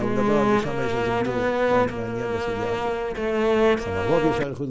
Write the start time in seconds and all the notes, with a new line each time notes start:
0.00 G#3
0.63 A#3
1.25 B3
1.89 A#3
3.16 A3
3.78 A#3